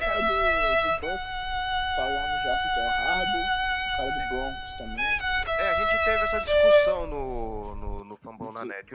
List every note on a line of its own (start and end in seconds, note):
0.00 0.99 E5
1.02 4.97 F#5
4.97 5.20 G#5
5.20 5.44 F#5
5.46 6.45 E5
6.47 6.96 D5